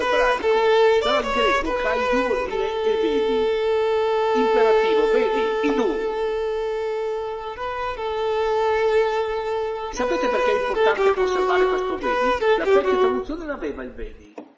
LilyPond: \new Staff \with { instrumentName = "violin" } { \time 4/4 \tempo 4 = 145 b'4 a'4. d''8 cis''4 | b'2 a'2~ | a'1~ | a'1~ |
a'2~ a'16 b'4 a'8.~ | a'1 | b'2 a'8 g'8 fis'4~ | fis'4 b'4 a'8 g'8 fis'4 | }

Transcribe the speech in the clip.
ebraico, però in greco Kaidu vuol dire e vedi. Imperativo, vedi, idu. Sapete perché è importante conservare questo vedi? La vecchia traduzione l'aveva il vedi.